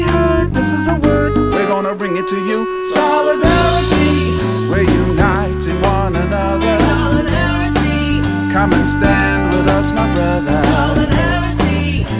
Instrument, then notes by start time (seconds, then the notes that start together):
clarinet
0.00 F4
0.51 D#4
1.00 G#4
1.98 F#4
6.37 E4
7.38 D4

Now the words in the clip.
heard. This is the word. Gonna bring it to you. Solidarity. We're uniting one another. Solidarity. Come and stand with us, my brother. Solidarity.